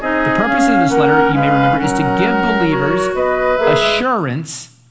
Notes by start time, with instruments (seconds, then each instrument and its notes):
0.00 bassoon C4, clarinet D#4, oboe G#4, flute D#5
0.43 clarinet C#4, bassoon C#4, flute F5
0.88 bassoon A#3, oboe A#4, flute F#5
1.32 bassoon G#3, oboe B4, flute F5
1.78 bassoon F#3, oboe A#4, flute F#5
2.69 clarinet F#4, flute C#5
3.14 bassoon B3, oboe B4, flute D#5
3.57 bassoon A#3, clarinet G#4, flute E5
3.81 bassoon G#3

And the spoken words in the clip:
the purpose of this letter, you may remember, is to give believers assurance,